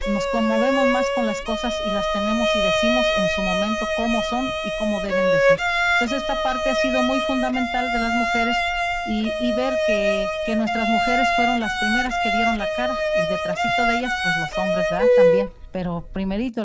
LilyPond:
\new Staff \with { instrumentName = "violin" } { \time 4/4 \tempo 4 = 124 cis''2. dis''4~ | dis''1~ | dis''2~ dis''8 cis''4 f''8~ | f''8 dis''2. f''8~ |
f''2. dis''4~ | dis''2 f''2 | fis''4 f''4 dis''2 | f''4 fis''4 dis''4 b'4 | }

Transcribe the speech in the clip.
nos conmovemos más con las cosas y las tenemos y decimos en su momento cómo son y cómo deben de ser. Entonces esta parte ha sido muy fundamental de las mujeres y, ver que, que, nuestras mujeres fueron las primeras que dieron la cara y detrásito de ellas, pues los hombres, ¿verdad? También. Pero primerito